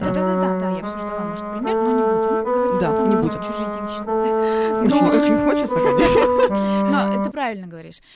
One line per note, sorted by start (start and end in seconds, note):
0.00 0.81 F#3
0.81 1.62 G#3
1.63 2.44 A3
2.44 2.82 B3
2.82 3.23 A3
3.25 4.05 G#3
4.05 4.86 A3
4.87 5.68 D4
5.68 6.48 B3
6.48 7.29 G3